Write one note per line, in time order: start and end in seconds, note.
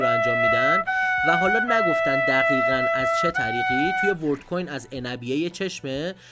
0.00 0.83 E5
0.86 1.67 F#5
1.67 3.33 E5
3.34 4.17 F#5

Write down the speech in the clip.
رو انجام میدن و حالا نگفتن دقیقا از چه طریقی. توی ورد کوین از انبیه چشمه